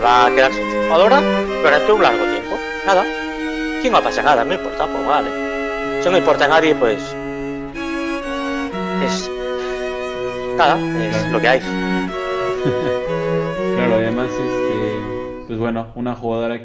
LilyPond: <<
  \new Staff \with { instrumentName = "violin" } { \time 4/4 \tempo 4 = 124 c''2 d''4 dis''4 | f''4 g''2 fis''4 | gis''4 e''2.~ | e''1 |
gis''4 fis''4 e''4 dis''4~ | dis''2 gis''2 | fis''4 e''4 dis''4 cis''4~ | cis''4 b'2. | }
  \new Staff \with { instrumentName = "violin" } { \time 4/4 g'4 c''4 b'4 c''4 | ais'1 | gis'1~ | gis'1 |
cis''2 ais'4 b'4~ | b'1 | ais'4 cis''4 b'2 | ais'4 fis'2. | }
  \new Staff \with { instrumentName = "viola" } { \time 4/4 dis'2 g'2 | f'4 dis'2.~ | dis'4 cis'2.~ | cis'1 |
e'4 cis'4 fis'2~ | fis'2 e'4 dis'4 | cis'4 fis'2 gis'4 | fis'8 e'8 dis'2. | }
  \new Staff \with { instrumentName = "cello" } { \time 4/4 c'4 gis4 g4 c'4 | d'4 dis'2. | c'4 cis'2. | cis1 |
cis'4 ais4 fis4 b4~ | b4 b,4 e2 | fis4 ais4 b4 e4 | fis4 b,2. | }
>>